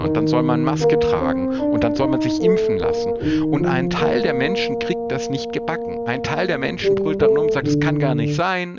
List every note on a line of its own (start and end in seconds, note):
0.00 0.78 D#3
0.80 1.19 A#3
1.19 1.59 C4
1.59 1.99 D4
2.00 2.40 D#4
2.40 2.80 A3
2.80 3.20 A#3
3.22 3.58 D#3
3.58 3.97 F3
3.97 6.77 A#3
6.82 7.19 G3
7.19 7.59 A3
7.62 8.39 D3